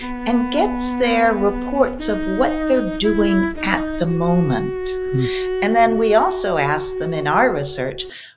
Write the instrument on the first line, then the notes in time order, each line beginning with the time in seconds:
viola
0.00 B3
1.99 D#4
3.04 E4
3.56 D#4
4.05 F#4